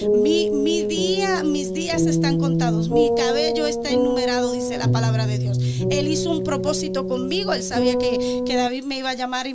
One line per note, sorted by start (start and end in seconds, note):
0.00 0.94 G#3
0.94 1.91 F#3
1.92 2.89 E3
2.90 3.87 A#3
3.88 4.83 B3
4.83 5.79 B2
5.79 7.72 F#3
7.73 8.67 B3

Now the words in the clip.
Mi, mi día, mis días están contados, mi cabello está enumerado, dice la palabra de Dios. Él hizo un propósito conmigo, Él sabía que, que David me iba a llamar y